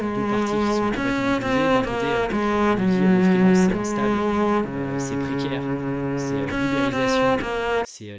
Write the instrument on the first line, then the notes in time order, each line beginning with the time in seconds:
cello
0.00 G#3
0.96 C#4
1.42 C4
1.84 A#3
2.31 G#3
2.77 F#3
3.73 G#3
4.64 C#3
6.50 C#4
6.92 C4
7.41 A#3